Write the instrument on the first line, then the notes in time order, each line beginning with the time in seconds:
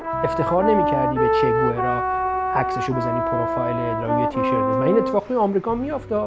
trombone
0.00 E4
0.59 D4
1.15 A4
1.76 F#4
2.91 E4
4.06 D4
4.32 C4